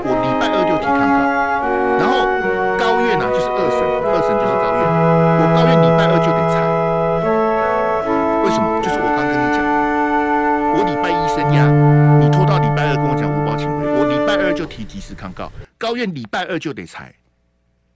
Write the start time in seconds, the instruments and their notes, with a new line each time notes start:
0.00 double bass C4, saxophone D#4, flute G#4, clarinet D#5
0.79 saxophone C#4, double bass C#4, clarinet F5
1.60 double bass A#3, flute F#4, clarinet F#5
2.41 double bass F#3, saxophone F#4, flute A#4
3.20 double bass B3, flute B4, clarinet D#5
3.63 double bass A#3
4.01 double bass G#3, saxophone G#4, clarinet E5
4.42 double bass F#3
4.83 double bass E3
7.22 double bass A3, saxophone A4, flute C#5
7.60 double bass B3
8.01 double bass C#4, saxophone E4, flute A4
8.41 double bass A3
8.83 double bass D4, saxophone D4, clarinet F#5
10.62 clarinet F5
11.43 double bass D3
13.79 double bass D4, clarinet D5